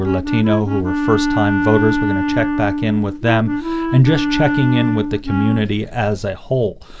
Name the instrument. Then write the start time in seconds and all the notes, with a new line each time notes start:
clarinet
0.00 C#4
0.22 D4
0.41 E4
0.62 C#4
0.82 D4
3.21 E4
3.43 D4
3.61 E4
4.01 D4
5.22 C#4